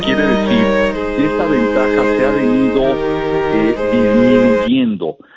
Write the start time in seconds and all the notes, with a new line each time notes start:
0.00 G3 D#4 A#4 D#5
0.46 C#5
0.92 G#3 G#4 C5
2.80 D#3 G4 A#4
3.74 G#3 G#4 C5